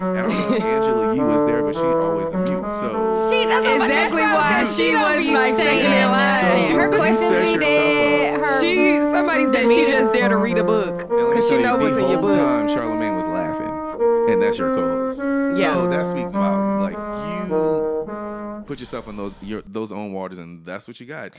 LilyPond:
\new Staff \with { instrumentName = "bassoon" } { \time 4/4 \tempo 4 = 103 fis8 gis8 a4 d4 e4 | fis8 gis8 a2 gis4~ | gis4 a4 g4 fis8 d8 | a4 d2 d'4 |
c'8 ais8 a8 g8 f4 ais4 | c'4 d'4 dis'2 | ais4 c'4 cis'4 f4 | g4 gis4 dis4 gis4 | }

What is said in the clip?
not. And I don't know if Angela Yee was there, but she always a mute. So she that's what, Exactly that's why I'm she wasn't, like, saying second in line. So Her you questions set be yourself Her She somebody said she just there to read a book And let me because she tell know you, what's in your book. The whole book. time Charlemagne was laughing, and that's your co-host. Yeah. So that speaks volume. Like you put yourself in those your those own waters, and that's what you got.